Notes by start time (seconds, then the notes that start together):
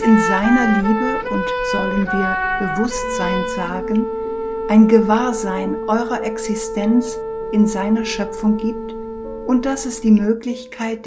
0.00 A4
0.41 G4
0.83 A4
1.24 B4
2.05 F#4
2.89 B4
3.71 A4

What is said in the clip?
in seiner Liebe und sollen wir Bewusstsein sagen, ein Gewahrsein eurer Existenz in seiner Schöpfung gibt und dass es die Möglichkeit